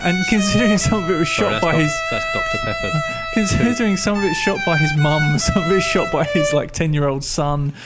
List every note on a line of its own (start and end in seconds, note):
0.00 0.36 F#5
0.36 0.78 D#5
0.80 4.13 E5
4.15 4.54 A5
4.54 4.96 G5
4.97 5.38 F#5
5.40 6.23 E5
6.24 6.66 D5